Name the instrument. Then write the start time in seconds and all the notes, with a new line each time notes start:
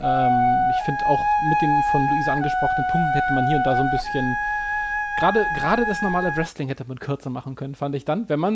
flute
0.00 F#5
0.80 G#5
2.39 F#5
4.04 G#5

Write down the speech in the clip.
Ähm, ich finde auch mit den von Luisa angesprochenen Punkten hätte man hier und da so ein bisschen gerade gerade das normale Wrestling hätte man kürzer machen können, fand ich dann, wenn man